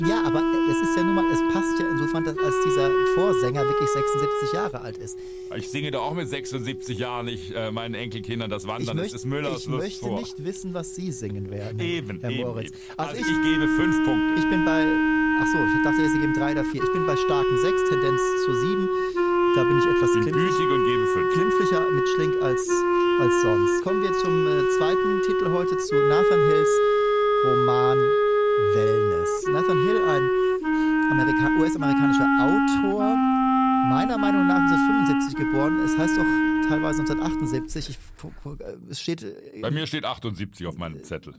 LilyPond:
\new Staff \with { instrumentName = "clarinet" } { \time 4/4 \tempo 4 = 51 e'2 fis'4 gis'4 | fis'1~ | fis'2.~ fis'16 dis'8.~ | dis'2~ dis'16 fis'4.~ fis'16~ |
fis'16 f'4 fis'2 f'8.~ | f'16 fis'4.~ fis'16 gis'2~ | gis'4 fis'4 dis'4 cis'4 | c'4 cis'4 dis'2 | }